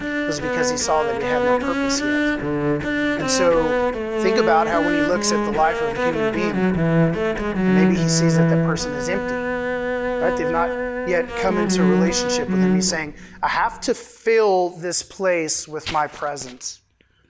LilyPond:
\new Staff \with { instrumentName = "cello" } { \time 4/4 \tempo 4 = 149 d'4 b4 ais4 b4 | cis'4 d'4 d4 d'4 | c'8. b4 a2 d'16~ | d'8. gis4 ais4 b8 a8 gis16~ |
gis16 fis8 e4 a8 gis8 fis4 e16~ | e4.~ e16 b2~ b16~ | b1 | ais8 gis8 fis4 b4 fis4 | }